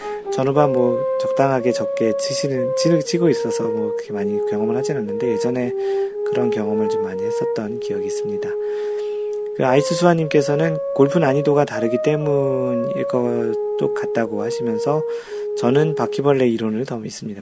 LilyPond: \new Staff \with { instrumentName = "horn" } { \time 4/4 \tempo 4 = 118 gis'8 g'8 c''2 cis''4~ | cis''4 c''4 ais'2 | gis'2 ais'4 g'4 | gis'4 a'4 ais'4 gis'4~ |
gis'2. c''4 | cis''2. dis''4 | cis''2 gis'2 | ais'2 gis'2 | }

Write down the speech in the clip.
전후반 뭐 적당하게 적게 치시는 치고 있어서 뭐 그렇게 많이 경험을 하진 않는데 예전에 그런 경험을 좀 많이 했었던 기억이 있습니다. 그 아이스 수아님께서는 골프 난이도가 다르기 때문일 것도 같다고 하시면서 저는 바퀴벌레 이론을 더 믿습니다.